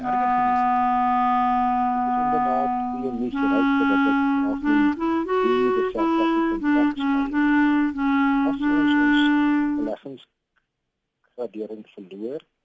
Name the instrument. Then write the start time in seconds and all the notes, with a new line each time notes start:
clarinet
0.00 B3
3.31 C#4
4.61 D4
4.96 E4
5.25 F#4
5.94 E4
6.59 D4
6.95 C#4
7.29 D4
7.93 C#4
8.58 D4